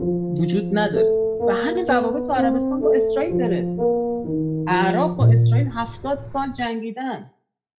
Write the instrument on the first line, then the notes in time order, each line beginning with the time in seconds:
tuba
0.00 F3
0.93 A3
1.40 A#3
1.87 B3
2.34 C4
2.81 A3
3.30 F3
3.77 A#3
4.24 D#3
4.69 F3
5.19 A#2